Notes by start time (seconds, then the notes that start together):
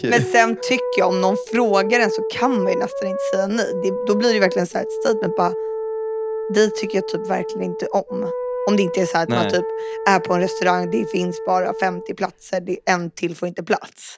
0.00 F#4
0.57 B4
1.47 A4
2.34 B4
2.89 C#5
3.51 B4
4.71 A4
8.06 B4
9.24 A4